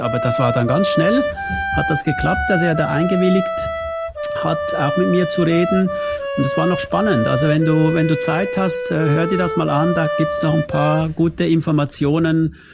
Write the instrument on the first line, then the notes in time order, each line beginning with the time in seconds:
clarinet
0.00 E5
0.64 D5
1.34 G5
2.05 F#5
2.73 E5
4.14 D5
5.49 E5
5.84 D5
6.18 C#5
6.89 D5
7.58 B4
8.96 A4
9.63 D5
10.68 C5